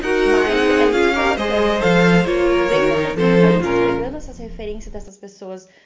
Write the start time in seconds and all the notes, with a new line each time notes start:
0.00 D#4 F#4 A#4 F#5
0.45 C4 D#4 G#4
0.92 C#4 F4 F5
1.14 G4 A#4
1.35 G#3 G#4 C5 D#5
1.80 F3 A4 F5
2.24 A#3 F4 C#5
2.51 A#4
2.71 D#3 F#4
2.95 D#4
3.15 F3 C4 A4 C5
3.40 C#4
3.49 D#4
3.59 A#2 C#4 F4 A#4